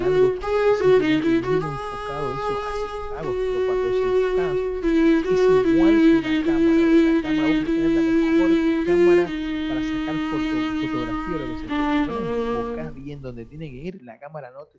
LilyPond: \new Staff \with { instrumentName = "viola" } { \time 4/4 \tempo 4 = 149 fis'4 gis'4 fis'8 dis'8 e'8 fis'8 | gis'1 | fis'1 | e'4 fis'4 e'4. dis'8 |
e'2 dis'4 e'4~ | e'2 f'4 dis'4~ | dis'1~ | dis'4 d'4 ais2 | }